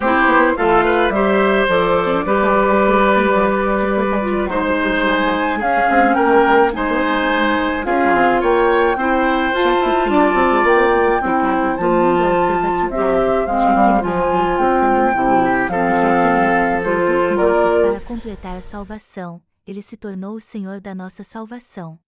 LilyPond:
<<
  \new Staff \with { instrumentName = "flute" } { \time 4/4 \tempo 4 = 107 c''4 f''4 e''4 d''4~ | d''1 | c''4 gis''4 f''4 g''4 | gis''2 f''4 g''4~ |
g''4 a''2 g''4~ | g''4 a''2 e''4 | f''4 gis''4 g''2 | f''2 c''4 d''4 | }
  \new Staff \with { instrumentName = "oboe" } { \time 4/4 g'4 a'8 b'8 c''2 | b'1 | c''2 gis'4 ais'4 | c''2 gis'4 cis''4 |
c''2 d''2 | c''1~ | c''2.~ c''8 g'8 | a'2. ais'4 | }
  \new Staff \with { instrumentName = "clarinet" } { \time 4/4 e'4 f'4 g'4 a'4 | g'2.~ g'8 f'8 | dis'2 cis'2 | dis'2 f'2 |
e'4 f'2. | e'4 f'2 g'4 | c'4 f'2 e'4 | c'2 f'2 | }
  \new Staff \with { instrumentName = "bassoon" } { \time 4/4 c'8 b8 a4 g4 f4 | g1 | gis2 cis'8 c'8 ais4 | gis2 cis'8 c'8 ais4 |
c'4 f'8 e'8 d'8 c'8 ais4 | c'4 f2 c'4 | gis8 g8 f4 c'4 c4 | f2. ais4 | }
>>